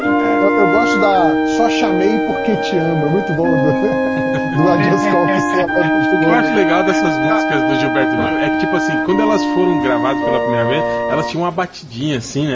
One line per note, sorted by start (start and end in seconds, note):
0.00 1.13 D4
0.00 1.15 F4
0.00 3.41 A#4
0.00 1.13 F5
1.14 2.27 D#4
1.14 4.53 D#4
1.14 3.41 G5
2.28 3.41 C#4
3.42 4.54 C4
3.42 4.54 C5
3.42 5.67 G#5
4.53 5.67 D4
4.53 5.66 F4
4.53 10.19 A#4
5.67 9.07 D#4
5.67 9.08 D#4
5.67 9.06 G5
9.07 10.21 D4
9.07 11.34 F4
9.07 11.34 A#5
10.19 11.34 A#3
10.19 11.32 D5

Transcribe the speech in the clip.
É. Eu, eu gosto da Só Chamei Porque Te Amo, é muito bom do, do Adios O que eu acho legal dessas músicas do Gilberto Gil é que, tipo assim, quando elas foram gravadas pela primeira vez, elas tinham uma batidinha, assim, né?